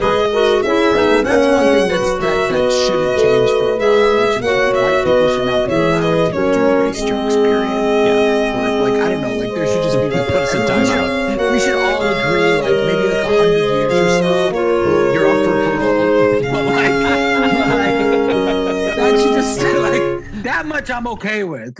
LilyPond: <<
  \new Staff \with { instrumentName = "violin" } { \time 4/4 \tempo 4 = 95 dis''4 e''4 fis''4. e''8 | dis''2 e''4 fis''8 e''8 | dis''4 e''8 dis''8 cis''4 dis''4~ | dis''1 |
f''2 fis''4 f''4 | dis''2 f''8 dis''8 cis''4~ | cis''4 c''4 f''2~ | f''4 dis''2 cis''4 | }
  \new Staff \with { instrumentName = "horn" } { \time 4/4 b'8 ais'8 gis'4 cis''4 b'8 ais'8 | b'2. cis''4 | b'8 dis''8 cis''8 b'8 ais'4 gis'4~ | gis'2. c''4 |
cis''1~ | cis''4. c''4. ais'4~ | ais'4 gis'2. | ais'2 gis'2 | }
  \new Staff \with { instrumentName = "clarinet" } { \time 4/4 gis'8 fis'8 e'8 dis'8 cis'4 fis'4~ | fis'2 gis'4 fis'4~ | fis'4 gis'4 cis'4 c'4~ | c'2. gis'4~ |
gis'2 fis'4 gis'4 | ais'4 gis'4. fis'8 f'4 | dis'2 cis'2~ | cis'2 c'4 f'4 | }
  \new Staff \with { instrumentName = "tuba" } { \time 4/4 gis4 cis'8 b8 ais8 gis8 fis4 | b4 a4 gis4 ais4 | b4 e4 fis4 gis4~ | gis1 |
cis'4 c'4 ais4 gis4 | g4 gis4 f4 ais8 gis8 | g4 gis4 cis4 cis'8 c'8 | ais8 gis8 fis4 gis4 cis4 | }
>>